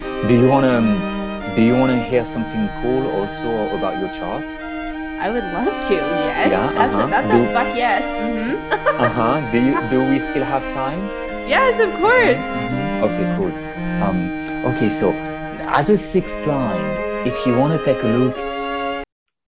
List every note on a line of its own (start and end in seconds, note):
0.00 0.70 C4
0.00 1.40 D#4
0.00 0.34 G4
0.00 1.40 D#5
0.34 0.69 G#4
0.69 1.41 G3
0.69 5.62 A#4
1.40 2.12 A#3
1.40 2.10 D4
1.40 2.10 F5
2.10 4.24 D#3
2.10 5.63 D#4
2.10 4.58 G5
4.24 5.30 D#4
4.60 4.92 F5
4.92 7.04 G5
5.33 5.65 D4
5.62 5.99 C4
5.62 6.32 D4
5.62 6.32 D5
5.99 6.35 B3
6.32 6.70 C4
6.32 7.74 D#4
6.32 7.05 G4
6.71 7.04 A#3
7.04 7.74 G#3
7.04 7.75 C5
7.04 8.48 F5
7.74 8.45 A#3
7.74 8.46 D4
7.74 10.60 A#4
8.47 9.88 D#3
8.47 12.00 D#4
8.47 11.27 G5
9.88 10.24 D#4
10.24 10.59 D4
10.59 10.93 C4
10.59 11.99 C5
10.93 11.29 A#3
11.27 11.99 G#3
11.27 13.39 F5
11.99 12.35 A#3
11.99 12.35 D4
11.99 16.21 A#4
12.35 12.70 G#3
12.35 12.70 C4
12.70 13.05 G3
12.70 13.39 D4
13.07 13.43 F3
13.39 13.76 D#3
13.39 16.92 D#4
13.39 16.25 G5
13.76 14.11 F3
14.11 16.22 D#3
16.21 16.59 G#3
16.21 17.27 C5
16.21 18.34 D#5
16.60 16.95 G3
16.95 17.29 G#3
16.95 19.04 G#4
17.28 17.64 A#3
17.28 17.63 C#5
17.63 18.34 C4
17.63 18.32 D#5
18.32 19.04 C#4
18.32 19.03 C#5
18.32 19.04 F5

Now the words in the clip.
Do you want to? Um, do you want to hear something cool also about your chart? I would love to. Yes. Yeah, that's uh-huh. a that's do, a fuck yes. Mm-hmm. uh-huh. Do you do we still have time? Yes, of mm-hmm, course. Mm-hmm. Mm-hmm. Okay, cool. Um, okay, so as a sixth line, if you want to take a look,